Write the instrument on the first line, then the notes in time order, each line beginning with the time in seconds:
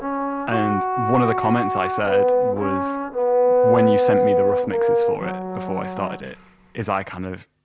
trombone
0.00 C#4
0.50 F#4
2.03 B3
2.60 C#4
3.12 B3
4.68 A#3
5.19 F#3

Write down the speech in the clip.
and one of the comments I said was when you sent me the rough mixes for it before I started it, is I kind of